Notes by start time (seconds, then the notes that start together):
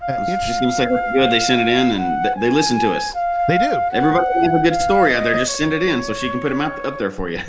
0.00 F5
1.95 F#5
2.35 G#5
3.13 F5
3.89 F#5
4.69 F5
5.07 D#5
5.46 C#5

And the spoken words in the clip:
Uh, I was just to say that's good. They sent it in and th- they listened to us. They do. Everybody has a good story out there. Just send it in so she can put them out up there for you.